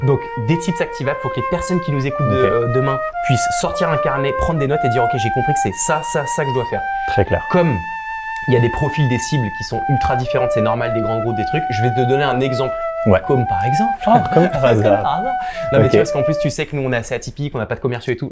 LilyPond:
\new Staff \with { instrumentName = "flute" } { \time 4/4 \tempo 4 = 116 ais'2 c''2 | d''4 dis''4 f''4 d''4 | c''8. dis''16 f''4 g''4 ais''4~ | ais''4 g''4 a''2~ |
a''2~ a''8. g''4 d''16~ | d''8. e''4 fis''2~ fis''16 | e''4. fis''8 g''4 fis''4 | e''8 fis''16 g''16 fis''4 e''4 d''4 | }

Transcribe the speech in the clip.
Donc, des tips activables, faut que les personnes qui nous écoutent de- euh, demain puissent sortir un carnet, prendre des notes et dire, OK, j'ai compris que c'est ça, ça, ça que je dois faire. Très clair. Comme il y a des profils des cibles qui sont ultra différentes, c'est normal, des grands groupes, des trucs, je vais te donner un exemple. Ouais. Comme par exemple. comme par Comme hasard. par hasard. Non, mais tu vois, parce qu'en plus, tu sais que nous, on est assez atypique, on n'a pas de commerciaux et tout.